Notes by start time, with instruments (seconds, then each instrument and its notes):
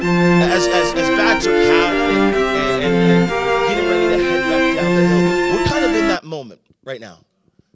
0.00 cello F3, viola F4, violin C5 A5
0.47 cello A#3, violin D5 A#5
0.93 cello C4, viola E4, violin C5 G5
1.19 violin A#4
1.42 cello D4, viola F4, violin A4 F5
1.85 cello A#3, viola D4, violin G4
2.09 cello G3
2.32 viola C4, cello C4, violin E5
2.60 cello C3
2.81 cello F3, violin A4 F5
3.28 cello A#3, viola G4, violin A#4
3.72 cello A3, viola F4, violin C5
4.21 cello C4, violin G5
4.44 viola E4
4.76 cello F3, viola F4, violin A5
5.28 cello F4
5.49 cello E4
5.70 cello D4, viola E4, violin F5
5.93 cello C#4, violin E5